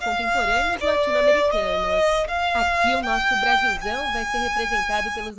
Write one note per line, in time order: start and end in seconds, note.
0.00 0.76 F5
0.80 1.51 D5
1.51 2.27 D#5
2.28 3.02 F5
3.02 3.78 G5
3.81 5.30 G#5